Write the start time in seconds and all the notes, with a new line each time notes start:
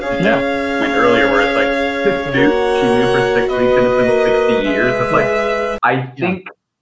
0.00 C#4 G#4 C#5 F5
2.32 A#3 F#4 F#5
3.48 B3 B4 D#5
4.05 A#3
4.63 G#3 G#4 E5